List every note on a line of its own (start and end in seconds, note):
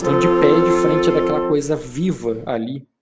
0.00 1.57 F3
0.00 1.58 C4
0.00 1.57 F4
0.00 1.57 A4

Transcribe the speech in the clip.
estão de pé de frente daquela coisa viva ali,